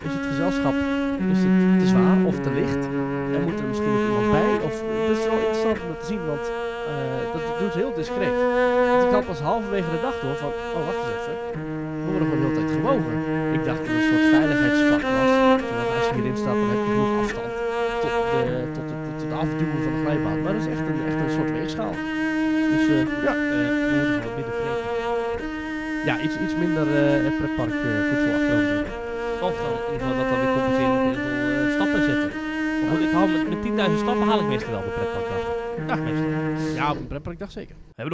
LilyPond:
\new Staff \with { instrumentName = "cello" } { \time 4/4 \tempo 4 = 52 cis'4 fis4 cis4 gis4 | a4 ais2 b4 | ais2 dis2 | dis'8 d'8 c'8 ais8 gis4 ais4 |
dis2. dis'4 | d'4 ais4 dis'2 | d'4 ais4 c'4 d'4 | dis'4 gis4 ais4 dis4 | }